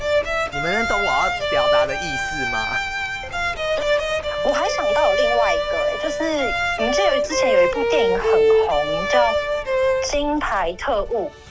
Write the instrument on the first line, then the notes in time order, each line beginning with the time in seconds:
violin
0.00 D5
0.25 E5
0.52 F5
1.40 D5
1.88 G5
3.32 F5
3.56 D#5
3.81 D5
3.98 D#5
4.22 D5
6.37 F5
6.78 D5
7.30 C5
7.73 A#4
8.22 A4
8.71 D5
9.65 C5